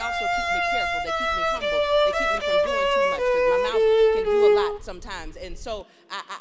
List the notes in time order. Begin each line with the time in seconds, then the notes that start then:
0.00 F5
1.06 E5
1.61 D5
2.13 E5
2.40 D5
2.65 C#5
3.17 B4
3.72 A4
4.24 G#4